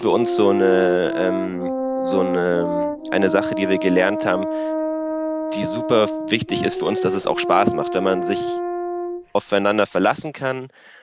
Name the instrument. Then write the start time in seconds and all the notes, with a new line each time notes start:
horn
0.00 F4
1.00 E4
1.50 C4
2.50 D4
2.98 D#4
6.47 F4
6.72 F#4
7.24 F4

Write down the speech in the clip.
für uns so eine, ähm, so eine, eine Sache, die wir gelernt haben, die super wichtig ist für uns, dass es auch Spaß macht. Wenn man sich aufeinander verlassen kann,